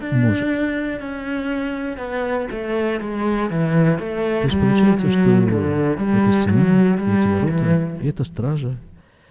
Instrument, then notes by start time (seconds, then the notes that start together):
cello
0.00 D4
0.99 C#4
1.97 B3
2.50 A3
3.00 G#3
3.49 E3
3.98 A3
4.50 G3
4.97 F#3
5.50 D3
5.97 G3
6.47 F#3
6.97 G3
7.49 E3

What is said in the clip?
может. То есть получается, что эта стена, и эти ворота, и эта стража,